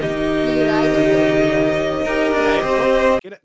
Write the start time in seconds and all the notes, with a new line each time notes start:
0.00 D#3 D#4 G4 D#5
2.04 D#4 G4 A#4
2.31 D4
2.62 C4 C5